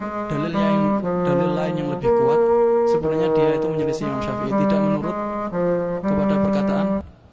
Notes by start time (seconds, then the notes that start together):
0.00 G#3
0.52 G3
1.01 F3
2.01 A#3
3.00 D#3
4.00 G#3
4.49 G3
5.00 G#3
5.51 F3
6.01 G3